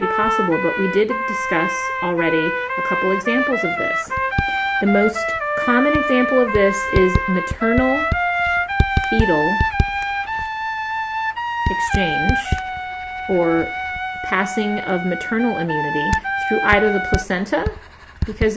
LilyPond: \new Staff \with { instrumentName = "trumpet" } { \time 4/4 \tempo 4 = 111 a'4 b'4 c''2 | b'4 c''4 d''8 e''16 f''16 e''8 c''8 | g''4 f''8 e''8 d''2 | c''2 e''4 f''4 |
g''4 a''4 g''4 a''4~ | a''4 ais''4 g''4 fis''4~ | fis''1~ | fis''8 g''8 a''4 g''4 fis''4 | }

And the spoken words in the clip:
be possible, but we did discuss already a couple examples of this. The most common example of this is maternal fetal exchange or passing of maternal immunity through either the placenta, because